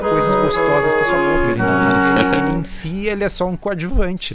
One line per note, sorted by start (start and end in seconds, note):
0.00 0.25 G#3
0.00 0.52 D#4
0.00 1.04 G#4
0.00 0.52 B4
0.25 0.51 F#3
0.52 0.80 E3
0.52 1.56 G#4
0.52 1.58 C#5
0.80 1.06 D#3
1.05 1.57 C#3
1.05 1.57 F4
1.57 2.61 F#3
1.57 2.63 C#4
1.57 2.61 F#4
1.57 2.63 A#4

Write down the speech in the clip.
coisas gostosas para sua boca. Ele não, uhum. ele, ele em si ele é só um coadjuvante,